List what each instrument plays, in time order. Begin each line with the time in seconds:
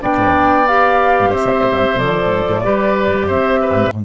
0.00 bassoon B3, clarinet D4, oboe D5, flute G5
0.67 clarinet G4, flute F5
1.30 bassoon C4, oboe C5, flute E5
1.97 bassoon F3, clarinet A4, flute D5
2.63 bassoon G3, clarinet G4, oboe B4
3.27 bassoon C4, oboe C5, flute E5
3.61 oboe B4